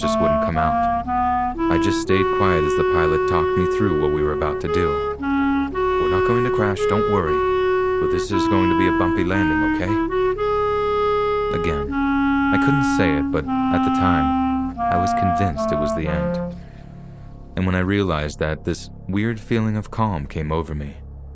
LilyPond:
\new Staff \with { instrumentName = "clarinet" } { \time 4/4 \tempo 4 = 116 a4 ais4 b4 e'4 | fis'1~ | fis'4 gis'4 cis'4 fis'4~ | fis'4 gis'4 fis'2 |
e'2 dis'4 e'8 fis'8 | gis'2. cis'4~ | cis'2 c'2~ | c'8 ais4. a4 f4 | }